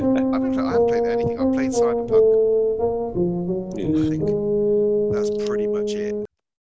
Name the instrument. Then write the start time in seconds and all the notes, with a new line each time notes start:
tuba
0.00 C4
0.70 A#3
1.38 C4
1.73 A#3
2.09 A3
2.78 A#3
3.15 F3
3.46 F#3
3.83 D#3
4.20 G#3